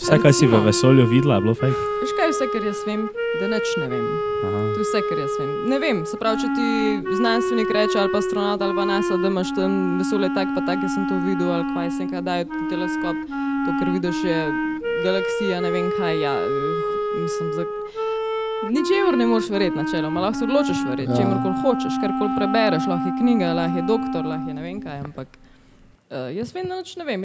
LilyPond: \new Staff \with { instrumentName = "clarinet" } { \time 4/4 \tempo 4 = 77 f'2 gis'2 | ais'4 gis'2. | cis'4 fis'2 f'4 | cis'1 |
dis'4 cis'4 dis'4 ais'4 | gis'2. a'4 | f'4 dis'4 cis'4 c'4~ | c'1 | }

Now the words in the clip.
vse, kaj si v recimo. vesolju videla, je bilo fake. Veš kaj vse, kar jaz vem, da nič ne vem. Aha. To je vse, kar jaz vem. Ne vem, se pravi, če ti znanstvenik reče, ali pa astronaut, ali pa NASA, da imaš tam vesolje tak, pa tak, jaz sem to videl, ali kaj sem kaj dajo ti teleskop, to, kar vidiš, je galaksija, ne vem kaj. Ja, eh, mislim, za... Ničemer ne moreš verjeti, načeloma, lahko se odločiš verjeti, Ja. čemer koli hočeš, kar koli prebereš, lahko je knjiga, lahko je doktor, lahko je ne vem kaj, ampak. Uh, jaz vem, da nič ne vem.